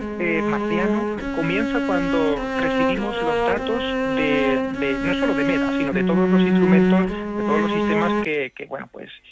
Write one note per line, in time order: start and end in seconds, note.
0.00 1.18 G#3
1.20 2.36 C#4
2.36 2.95 C4
2.97 3.56 A#3
3.57 4.74 C4
4.74 5.91 C#4
5.91 7.07 F#3
7.07 8.25 G#3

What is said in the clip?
eh, marciano comienza cuando recibimos los datos de, de, no solo de MEDA, sino de todos los instrumentos, de todos los sistemas que, que bueno, pues